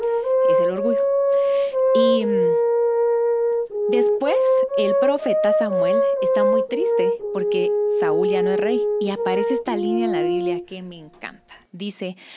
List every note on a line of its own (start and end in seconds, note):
0.00 0.23 A#4
0.23 0.72 C5
0.73 1.72 C#5
1.72 2.20 C5
2.20 3.69 A#4
3.70 4.19 G#4
4.22 4.68 C5
4.68 5.18 C#5
5.19 5.68 D#5
5.68 6.16 C#5
6.16 6.66 C5
6.69 7.19 A#4
7.19 9.15 G#4
9.15 9.65 A#4
9.66 10.66 F4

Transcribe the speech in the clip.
Es el orgullo. Y mm, Después, el profeta Samuel está muy triste porque Saúl ya no es rey. Y aparece esta línea en la Biblia que me encanta. Dice,